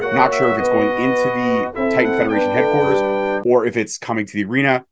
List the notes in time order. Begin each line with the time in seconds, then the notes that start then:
0.00 A#3 F#4 C#5 F#5
0.31 E5
0.58 B3 B4 D#5
1.73 C4 E4 A4 E5
2.03 F#5
2.28 B3 D4 B4 G5
2.54 A3
2.85 G3